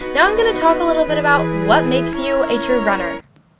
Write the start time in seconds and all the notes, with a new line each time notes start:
0.00 B3 D#4 F#4 B4
1.07 E3 E4 G#4
2.11 C#4 A#4 C#5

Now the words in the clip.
Now, I'm going to talk a little bit about what makes you a true runner.